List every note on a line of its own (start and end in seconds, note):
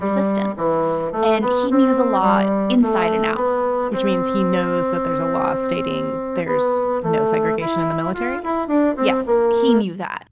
0.00 0.55 G3
0.56 1.12 E3
1.12 1.40 A3
1.41 1.69 B3
1.70 2.20 C4
2.20 2.76 G3
2.82 3.35 A3
3.35 3.91 B3
3.92 6.44 C4
6.46 7.02 B3
7.02 7.58 A3
7.59 8.13 E4
8.13 8.41 F4
8.43 8.67 E4
8.67 8.95 D4
8.96 9.24 C4
9.26 9.82 A#3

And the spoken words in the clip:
resistance. And he knew the law inside and out. Which means he knows that there's a law stating there's no segregation in the military? Yes, he knew that.